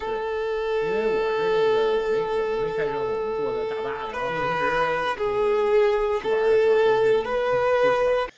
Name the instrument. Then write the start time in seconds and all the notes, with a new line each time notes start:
violin
0.00 A4
4.13 B4
5.17 G#4
6.23 A4
7.24 B4